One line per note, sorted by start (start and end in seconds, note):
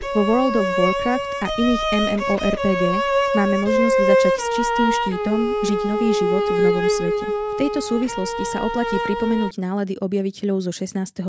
0.02 1.44 C#5
1.44 2.18 D#5
2.19 2.37 C#5
2.38 2.56 D#5
2.56 3.66 C#5
3.66 4.38 C5
4.38 5.11 A#4
5.11 8.04 G#4
8.07 9.51 A#4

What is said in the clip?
Vo World of Warcraft a iných MMORPG máme možnosť začať s čistým štítom, žiť nový život v novom svete. V tejto súvislosti sa oplatí pripomenúť nálady objaviteľov zo 16.